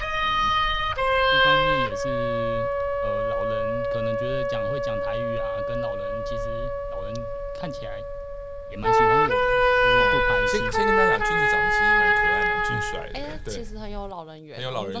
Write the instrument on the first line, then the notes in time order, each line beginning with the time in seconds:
oboe
0.00 D#5
0.97 C5
1.89 C#5
8.83 A4
9.29 B4
10.73 A4
11.19 G#4